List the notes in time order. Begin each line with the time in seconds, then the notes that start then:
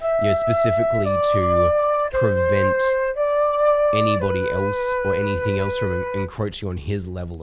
0.00 E5
1.04 D5
2.12 C5
3.15 D5
4.20 B4